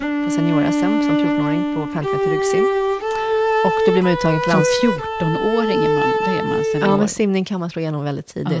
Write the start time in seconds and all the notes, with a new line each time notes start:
0.00 D4
2.03 G4
3.00 A4
4.02 B4
4.98 A4